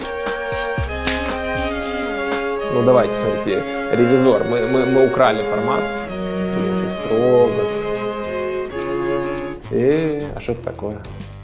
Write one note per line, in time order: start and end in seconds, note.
0.00 0.89 A#3
0.00 0.84 A#4
0.00 0.87 C#5
0.00 0.88 G5
0.84 1.71 C4
0.84 4.32 G#4
0.84 2.16 D#5
0.84 1.30 G#5
1.30 1.70 G5
1.70 2.58 C#4
1.70 2.57 F5
2.16 3.03 C#5
2.59 3.47 G#3
2.59 3.46 D#5
3.05 3.48 C5
3.47 3.91 C#4
3.47 7.80 C#5
3.47 4.31 F5
3.92 4.35 C4
4.31 5.22 A#3
4.31 5.18 F#5
4.39 5.22 F#4
5.22 6.08 G#3
5.22 6.09 G#4
5.22 6.08 F5
6.08 6.95 F#3
6.08 6.96 A#4
6.08 8.68 D#5
6.95 8.68 G#3
6.95 8.26 G#4
7.80 8.67 C5
8.27 8.70 F#4
8.70 9.58 C#3
8.70 9.60 F4
8.70 9.57 G#4
8.70 9.57 C#5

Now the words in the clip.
Ну давайте, смотрите, ревизор. Мы, мы, мы украли формат. Будем сейчас трогать. Э, а что это такое?